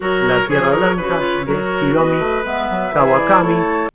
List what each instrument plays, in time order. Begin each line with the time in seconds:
0.00 bassoon F#3, clarinet F#4, oboe A#4, flute C#5
0.46 bassoon F3, clarinet G#4, oboe G#4
0.71 oboe A#4
0.96 bassoon C#3, clarinet F#4, oboe B4
1.18 clarinet F4
1.46 bassoon F#3, clarinet F#4, oboe A#4
1.94 bassoon B3, oboe B4, flute D#5
2.18 bassoon A3
2.43 bassoon G#3, clarinet B3, flute E5
2.69 bassoon F#3
2.91 bassoon E3, clarinet E4, oboe G#4
3.18 flute D5
3.40 bassoon A3, oboe A4, flute C#5